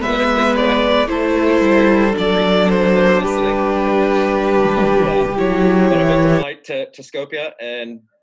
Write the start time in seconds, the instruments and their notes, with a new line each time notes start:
0.00 cello G#3, viola B3, violin B4 E5
0.56 violin D5
1.07 cello A3, viola E4, violin A4 C5
1.60 cello G3
2.12 cello F#3, viola D4, violin D5
2.69 violin C5
3.21 cello G3, violin G4 B4
5.36 cello F#3, viola E4, violin C#5
5.92 cello E3